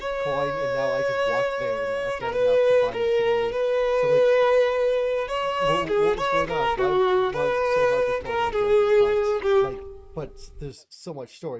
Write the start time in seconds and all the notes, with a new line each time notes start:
0.00 C#5
2.20 A#4
2.32 B4
2.93 A#4
3.51 B4
5.28 C#5
5.88 G#4
6.17 C#5
6.48 A#4
6.78 F#4
7.33 B4
8.25 A#4
8.52 G#4
9.42 G4